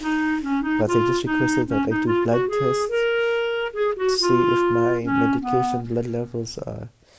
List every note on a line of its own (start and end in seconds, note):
0.00 0.41 D#4
0.41 0.61 C#4
0.61 0.82 D#4
0.86 1.23 F4
1.23 1.65 D#4
1.66 1.87 C#4
1.87 2.05 D#4
2.05 2.26 F4
2.30 2.48 F#4
2.48 2.88 G#4
2.88 3.72 A#4
3.73 3.94 G#4
3.96 4.17 F#4
4.19 5.02 F4
5.02 5.40 C#4
5.40 5.81 B3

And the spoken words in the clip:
But they just requested that I do blood tests to see if my medication blood levels are